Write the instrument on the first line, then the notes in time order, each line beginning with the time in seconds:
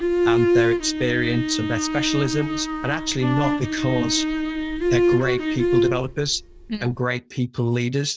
viola
0.00 F4
0.79 D#4
3.21 D4
3.63 D#4
4.80 F4
5.22 F#4
5.39 D#4
5.58 F4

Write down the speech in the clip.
and their experience and their specialisms and actually not because they're great people developers mm. and great people leaders.